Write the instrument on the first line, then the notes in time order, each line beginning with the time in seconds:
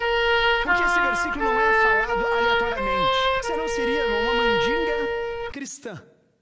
oboe
0.00 A#4
0.66 F4
1.39 A4
2.07 A#4
2.76 C5
3.43 A#4